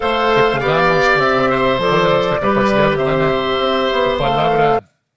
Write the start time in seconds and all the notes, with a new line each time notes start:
0.00 A3 A4 C5 F5
0.60 B3 G4 D5
1.18 C4 E5
1.50 C5
1.78 F3 A4 D5
2.42 G3 G4 B4
2.96 C3 C5 E5
3.59 C4
3.92 B3
4.21 A3 A4 F5